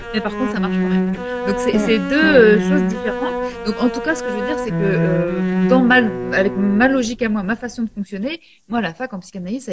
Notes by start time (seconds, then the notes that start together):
0.00 A#3
0.27 G#3
0.55 F#3
1.17 B3
1.74 C#4
2.34 F#3
2.93 B3
3.51 A#3
4.09 B3
4.68 E3
5.26 F#3
5.85 B2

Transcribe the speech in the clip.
Mais par contre, ça marche quand même. Donc c'est deux choses différentes. Donc en tout cas, ce que je veux dire, c'est que dans ma, avec ma logique à moi, ma façon de fonctionner, moi, la fac en psychanalyse, ça